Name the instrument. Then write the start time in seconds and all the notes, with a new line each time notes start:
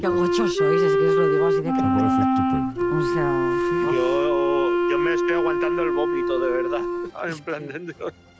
clarinet
0.00 F4
0.54 G4
1.63 C4
2.75 F4